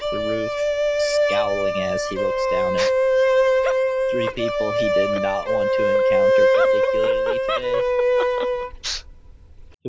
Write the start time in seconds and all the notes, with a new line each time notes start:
0.00 D5
2.15 C5
4.37 D5
5.45 C5
7.62 B4